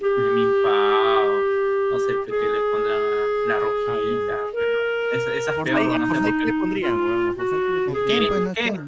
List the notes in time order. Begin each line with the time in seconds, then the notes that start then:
0.00 G4
2.28 G#4
4.53 A#4
5.65 D#4
6.79 F4
7.35 F#4
7.91 G#4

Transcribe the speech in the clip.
Minpao, no sé, que le pondrán a la rojita, pero no, esa, esa peor, a no sé ¿qué qué. le pondrían, weón? A Forsyth, ¿qué le ¿El pondrían?